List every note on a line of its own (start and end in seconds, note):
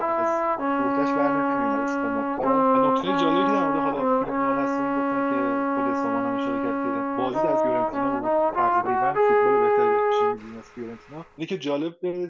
0.00 0.58 E4
0.58 2.42 C#4
2.44 3.03 C4
3.03 3.95 C#4
3.96 4.26 C4
4.27 7.32 C#4
7.32 7.91 D#4
7.91 8.22 C#4
8.22 8.53 D#4
8.54 8.84 F4
8.85 9.14 F#4
9.14 10.37 G#4